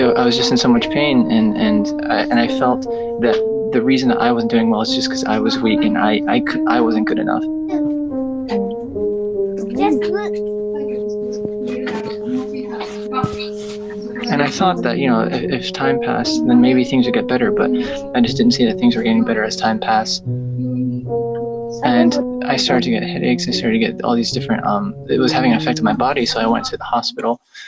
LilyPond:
\new Staff \with { instrumentName = "tuba" } { \time 4/4 \tempo 4 = 74 ais4 dis'4 d'4 c'8 ais8 | a4 ais4 c'4 d'4 | dis'4. d'8 c'8 ais8 gis8 g8 | gis1~ |
gis2 f4 fis8 ais8 | dis'8 cis'8 b8 gis8 cis'8 cis8 fis4~ | fis4 b,4 ais4 b4 | f4 fis4 cis4 dis4 | }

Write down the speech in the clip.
I was just in so much pain, and and I, and I felt that the reason I wasn't doing well is just because I was weak and I I I wasn't good enough. And I thought that you know if, if time passed, then maybe things would get better, but I just didn't see that things were getting better as time passed I started to get headaches. I started to get all these different. Um, it was having an effect on my body, so I went to the hospital,